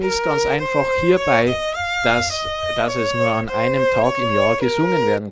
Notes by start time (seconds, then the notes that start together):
0.02 A#4
0.58 C5
1.16 C#5
1.46 D#5
1.74 F5
2.30 D#5
2.87 C#5
3.48 C5
4.04 C#5
4.60 A#4